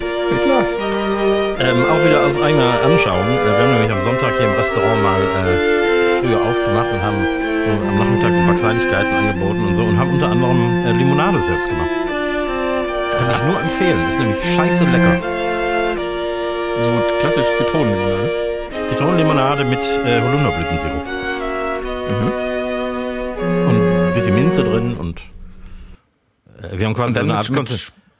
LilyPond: <<
  \new Staff \with { instrumentName = "violin" } { \time 4/4 \tempo 4 = 77 d''4 dis''4 f''4 d''4 | f''4 e''2 f''4 | g''2 a''4 g''4 | a''1~ |
a''8 g''2 a''8 g''8 f''8~ | f''8 d''2.~ d''8 | dis''4 f''2 fis''8 e''8 | dis''2 cis''2 | }
  \new Staff \with { instrumentName = "violin" } { \time 4/4 ais'2 c''4 ais'4 | d''4 c''4 ais'4 a'4 | d''4 c''2.~ | c''2.~ c''8 d''8~ |
d''4. c''2~ c''8~ | c''8 ais'2.~ ais'8 | gis'2. fis'4~ | fis'2 gis'4 fis'4 | }
  \new Staff \with { instrumentName = "viola" } { \time 4/4 f'4 g'4 f'4. g'8 | gis'4 g'2 f'4~ | f'4 e'4 f'4. e'8 | f'1~ |
f'4. e'4 f'8 e'8 f'8~ | f'1 | dis'4 cis'2. | b2. ais4 | }
  \new Staff \with { instrumentName = "cello" } { \time 4/4 ais4 g4 a4 ais4 | b4 c'4 cis'4 d'8 c'8 | ais4. a8 g8 f8 c'4 | f2~ f8 f'8 e'8 d'8 |
c'8 ais4 c'4 f4 a8~ | a8 ais2.~ ais8 | c'4 cis'2 ais4 | b2 f4 fis4 | }
>>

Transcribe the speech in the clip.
Ja, klar. Ähm, auch wieder aus eigener Anschauung. Wir haben nämlich am Sonntag hier im Restaurant mal äh, früher aufgemacht und haben so am Nachmittag so ein paar Kleinigkeiten angeboten und so und haben unter anderem äh, Limonade selbst gemacht. Kann Aha. ich nur empfehlen. Ist nämlich scheiße lecker. So klassisch Zitronenlimonade? Zitronenlimonade mit äh, Holunderblütensirup. Mhm. Und ein bisschen Minze drin und äh, wir haben quasi so eine Art mit,